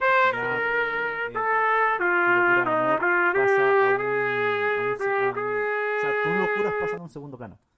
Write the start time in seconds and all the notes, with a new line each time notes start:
0.00 C5
0.32 A#4
1.35 A4
1.99 F4
2.65 D#4
3.01 F4
3.34 G4
3.98 G#4
4.99 G4
5.35 G#4